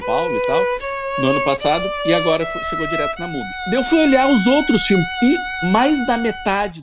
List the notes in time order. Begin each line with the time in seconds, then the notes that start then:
0.00 B4
0.80 C#5
1.60 D5
2.40 E5
3.16 F#5